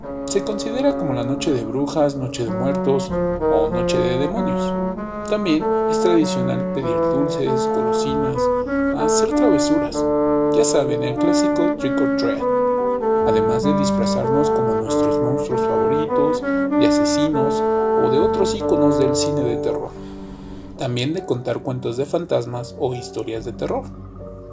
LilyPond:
\new Staff \with { instrumentName = "bassoon" } { \time 4/4 \tempo 4 = 97 cis1 | fis4 f8 dis8 f4 fis4 | gis4 a4 fis4 e4 | a4. b8 cis'8 a8 d'4 |
d2 d'4 cis'4 | b4 a4 g4 a4 | d4 a4 b8 cis'8 d'4 | a2 d2 | }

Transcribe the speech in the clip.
se considera como la noche de brujas, noche de muertos o noche de demonios. También es tradicional pedir dulces, golosinas, hacer travesuras, ya saben, el clásico trick or treat, además de disfrazarnos como nuestros monstruos favoritos, de asesinos o de otros iconos del cine de terror. También de contar cuentos de fantasmas o historias de terror.